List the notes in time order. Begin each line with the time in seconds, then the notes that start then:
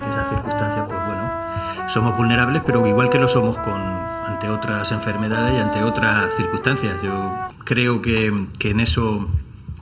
0.00 C#4
0.44 D4
0.89 E4
1.76 F#4
2.66 B3
3.54 E4
5.32 D4
6.17 A4
6.62 G4
7.06 F#4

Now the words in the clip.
que esas circunstancias pues bueno, somos vulnerables, pero igual que lo somos con ante otras enfermedades y ante otras circunstancias. Yo creo que, que en eso